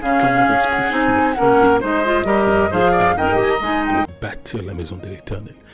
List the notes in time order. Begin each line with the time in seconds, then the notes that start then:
0.00 C#3 C#4 G#4 F5
0.46 C#4
0.70 F#5
0.89 C4 D#4 G#5
1.33 A#3 C#4 A#4 F#5
1.80 G#3 D#4 C5 D#5
2.04 F4
2.24 G3 G4 A#4
2.70 F3 G#4 C5 F5
2.91 D5
3.15 D#3 A#4 D#5 G5
3.34 G4 G#5
3.50 A#5
3.60 G#3 D#4 G#5
3.85 G5